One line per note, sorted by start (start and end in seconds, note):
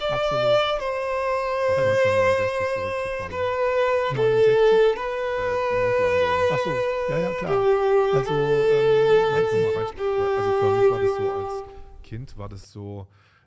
0.00 0.79 D5
0.79 3.29 C5
3.31 4.14 B4
4.16 4.96 A4
4.96 7.46 B4
7.46 8.25 G4
8.25 9.92 A4
9.97 11.64 G4